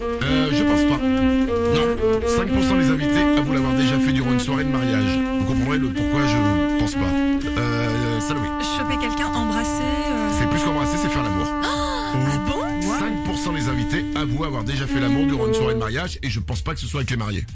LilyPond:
\new Staff \with { instrumentName = "viola" } { \time 4/4 \tempo 4 = 121 ais8 c'8 d'4 c'4 ais4 | a8 ais8 c'4 d'4 c'4~ | c'8 b8 c'2. | d'2 cis'4 d'4~ |
d'1~ | d'1~ | d'1~ | d'2 cis'4 a4 | }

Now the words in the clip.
Euh, je pense pas. Non. 5% des invités avouent l'avoir déjà fait durant une soirée de mariage. Vous comprendrez le pourquoi je pense pas. Euh, Salomé. Choper quelqu'un, embrasser. euh. C'est plus qu'embrasser, c'est faire l'amour. Ah bon 5% des invités avouent avoir déjà fait l'amour durant une soirée de mariage et je pense pas que ce soit avec les mariés.